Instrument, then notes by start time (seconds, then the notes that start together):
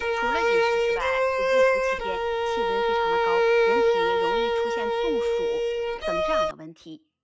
violin
0.00 A#4
1.00 C5
1.99 A#4
6.01 D#5